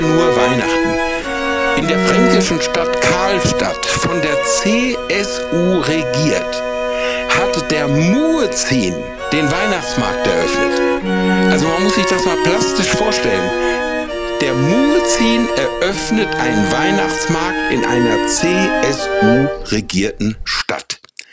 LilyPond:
<<
  \new Staff \with { instrumentName = "violin" } { \time 4/4 \tempo 4 = 98 dis''4 gis''4 fis''4 e''4 | dis''2 cis''2 | dis''1~ | dis''2. fis''4 |
gis''2 fis''4 ais''4~ | ais''4 gis''2 ais''4~ | ais''2 g''2~ | g''8 gis''8 ais''4 gis''4 g''4 | }
  \new Staff \with { instrumentName = "violin" } { \time 4/4 b'2 cis''4 ais'4 | b'2 cis''2 | b'1~ | b'2. cis''4 |
dis''4 cis''8 b'8 ais'4 cis''4 | dis''2. d''4~ | d''2 ais'2~ | ais'2 dis''4 d''4 | }
  \new Staff \with { instrumentName = "viola" } { \time 4/4 fis'4 e'4 cis'4 fis'4~ | fis'1~ | fis'1~ | fis'1~ |
fis'4 f'4 cis'4 fis'4~ | fis'2 f'8 dis'8 f'4~ | f'2 dis'2~ | dis'4 f'4 dis'4 g'4 | }
  \new Staff \with { instrumentName = "cello" } { \time 4/4 b4 e'4 ais4 fis4 | b2 ais2 | b1~ | b2. ais4 |
b4 cis'4 fis4 fis'8 f'8 | dis'8 cis'8 b2 ais4~ | ais2 dis2 | dis'4 d'4 c'4 ais4 | }
>>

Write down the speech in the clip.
nur Weihnachten. In der fränkischen Stadt Karlstadt, von der CSU regiert, hat der Muezzin den Weihnachtsmarkt eröffnet. Also man muss sich das mal plastisch vorstellen. Der Muezzin eröffnet einen Weihnachtsmarkt in einer CSU-regierten Stadt.